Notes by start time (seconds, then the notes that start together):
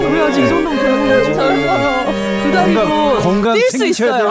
0.00 A#3 C#4 G#4 C#5
0.34 G4
0.66 G#3 G#4 C5 D#5
1.36 C#4 C#5 F5
2.05 G3 A#4 D#5
2.77 G#3 G#4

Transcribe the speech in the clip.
네. 우리 아직 이 정도면 젊은 거죠. 젊어요. 두 다리로 건강, 뛸수 있어요.